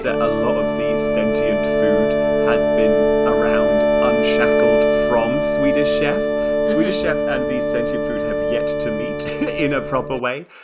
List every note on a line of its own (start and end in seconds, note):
0.00 10.20 D3
0.00 10.20 A3
0.00 10.19 F#4
0.00 10.20 D5